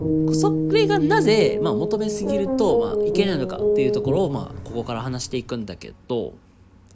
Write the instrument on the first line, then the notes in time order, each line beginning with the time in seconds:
tuba
0.00 D#3
1.32 G#3
2.25 C#4
2.45 C4
2.69 A#3
2.89 G#3
3.13 F#3
3.58 G#3
4.05 C#3